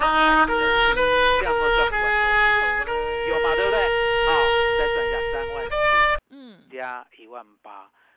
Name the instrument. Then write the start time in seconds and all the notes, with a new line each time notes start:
oboe
0.00 D#4
0.48 A#4
0.95 B4
1.45 A#4
1.91 G#4
2.86 A#4
5.70 D5